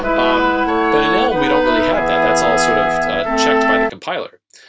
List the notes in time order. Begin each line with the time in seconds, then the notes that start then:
0.00 G#3 E4 B4 E5
0.36 F#5
0.65 A3 C#5
1.30 B3 D#4 B4
1.64 E5
1.94 E3 B3 G#4
3.24 A3 C4 A4